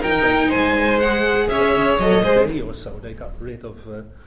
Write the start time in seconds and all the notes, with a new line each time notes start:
0.00 D#4 A#4 G5
0.48 C5 G#5
0.56 G#3
0.99 G#4 F#5
1.48 C#4 C#5 E5
1.98 F#3 A4 D#5
2.23 G#3 G#4 C5